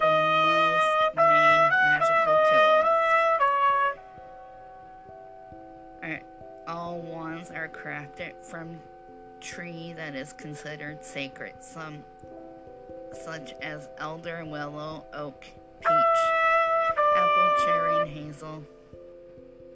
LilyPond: \new Staff \with { instrumentName = "trumpet" } { \time 4/4 \tempo 4 = 106 dis''2 e''4 fis''8 e''8 | dis''4 e''4 cis''4 fis''4~ | fis''1~ | fis''1~ |
fis''1~ | fis''1~ | fis''1 | e''2 d''2 | }